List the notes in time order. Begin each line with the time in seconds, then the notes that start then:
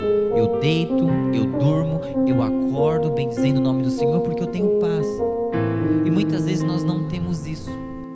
0.00 G#3
0.30 A#3
0.89 C4
1.53 C#4
2.13 C4
2.76 A#3
3.36 C4
3.97 A#3
4.56 G#3
5.18 A#3
5.80 D#3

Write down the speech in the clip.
Eu deito, eu durmo, eu acordo bendizendo o nome do Senhor porque eu tenho paz. E muitas vezes nós não temos isso.